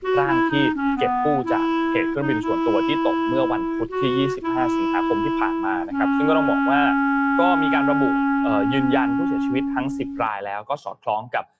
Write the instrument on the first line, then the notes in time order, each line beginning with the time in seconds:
clarinet
0.02 F#4
0.25 E4
0.50 D#4
0.75 C#4
0.95 B3
1.43 E4
2.18 D#4
2.41 E4
3.88 F#4
4.41 E4
5.88 C#4